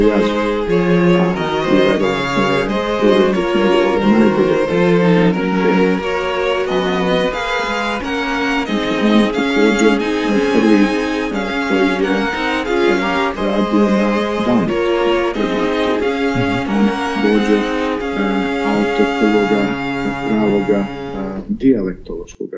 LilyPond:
<<
  \new Staff \with { instrumentName = "violin" } { \time 4/4 \tempo 4 = 90 c''4 cis''4 dis''4 f''4 | dis''4 cis''4 c''2 | ais'4 cis''4 dis''4 f''4 | fis''4 dis''4 f''4 gis''4~ |
gis''4 f''4 fis''4 f''4 | dis''2 cis''4 dis''4 | f''4 fis''2 f''4~ | f''1 | }
  \new Staff \with { instrumentName = "violin" } { \time 4/4 gis'2 ais'8 c''8 cis''4 | c''4 ais'2 a'4 | ais'2 b'2 | ais'4 gis'2.~ |
gis'2 ais'4 gis'8 ais'8 | c''2 ais'4 gis'4~ | gis'4 ais'4 gis'2~ | gis'1 | }
  \new Staff \with { instrumentName = "viola" } { \time 4/4 dis'4 f'4 fis'4 gis'4~ | gis'8 fis'8 f'4 fis'4 f'8 dis'8 | cis'4 fis'2 gis'4 | cis'4 dis'4 cis'4 dis'8 cis'8 |
dis'4 cis'4. dis'8 f'8 g'8 | gis'2 f'4 dis'4 | cis'2 dis'4 cis'4~ | cis'1 | }
  \new Staff \with { instrumentName = "cello" } { \time 4/4 gis4 f4 dis4 cis4 | gis4 ais4 dis4 f4 | fis4 ais4 b4 ais8 gis8 | ais4 c'4 cis'4 c'4~ |
c'4 cis'4 ais8 c'8 cis'4 | gis2 ais4 c'4 | cis'4 ais4 c'4 cis'4~ | cis'4 cis2. | }
>>